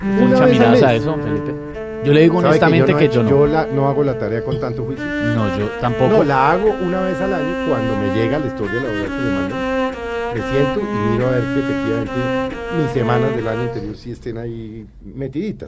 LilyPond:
\new Staff \with { instrumentName = "cello" } { \time 4/4 \tempo 4 = 139 g4 a4 d2 | a1~ | a2.~ a8 d'8~ | d'8 c'8 ais8 a4 ais4 c'8~ |
c'1 | f'8 dis'8 cis'4 c'4 ais4 | c'4 gis4 cis'2 | c'4 ais4 a4 ais4 | }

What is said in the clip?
¿Usted una le echa vez al miradas mes. a eso, don Felipe? Yo le digo ¿Sabe honestamente no que he- yo no. Yo la- no hago la tarea con tanto juicio. No, yo tampoco. No, la hago una vez al año cuando me llega la historia laboral que me mandan. Me siento y miro a ver que efectivamente mis semanas del año anterior sí estén ahí metiditas.